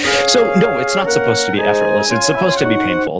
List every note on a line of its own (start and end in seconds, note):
0.00 1.06 C#4
0.00 1.04 G#4
0.00 1.54 C#5
0.00 1.06 F5
1.04 1.57 A#3
1.04 1.55 A#4
1.04 1.57 F#5
1.55 2.08 G#3
1.55 2.08 D#4
1.55 2.06 C5
1.55 2.56 G#5
2.07 2.59 C#4
2.07 2.33 F4
2.07 2.84 C#5
2.33 2.46 E4
2.46 2.59 F4
2.56 3.07 D#4
2.56 3.07 F#5
2.63 3.07 F#4
2.86 3.07 C5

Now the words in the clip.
So no, it's not supposed to be effortless. It's supposed to be painful.